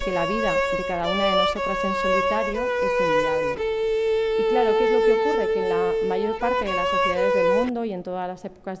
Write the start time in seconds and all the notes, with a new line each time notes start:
0.00 C#5
1.04 D5
1.55 C#5
2.53 B4
3.57 A4
6.39 B4
6.67 C#5
7.15 B4